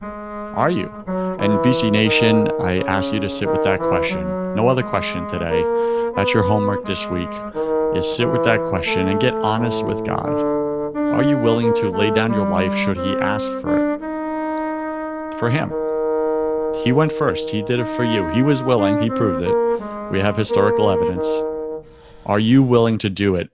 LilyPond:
\new Staff \with { instrumentName = "bassoon" } { \time 4/4 \tempo 4 = 88 gis4. fis8 e4 dis4 | cis4 dis8 e8 fis4 gis4 | ais4 b4 gis4 dis4 | e4 a4 a,4 d4 |
d'4 ais8 a8 g4 c'4 | d'8 dis'2~ dis'8 dis4~ | dis2 dis'4. d'8 | c'8 ais8 gis4 ais4 dis4 | }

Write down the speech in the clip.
Are you? And BC Nation, I ask you to sit with that question. No other question today. That's your homework this week is sit with that question and get honest with God. Are you willing to lay down your life should he ask for it? For him. He went first. He did it for you. He was willing. He proved it. We have historical evidence. Are you willing to do it?